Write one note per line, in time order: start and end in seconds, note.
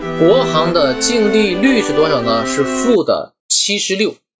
0.00 0.76 E3
0.00 0.73 B3
0.00 0.73 G4
0.00 0.73 E5
0.73 1.47 A3
0.73 1.46 C4
0.73 1.49 A4
0.73 1.49 F#5
1.46 2.20 B3
1.46 2.19 D4
1.46 2.60 G4
1.46 2.22 D5
2.20 2.93 C4
2.20 2.95 C4
2.20 2.95 E5
2.60 2.95 F#4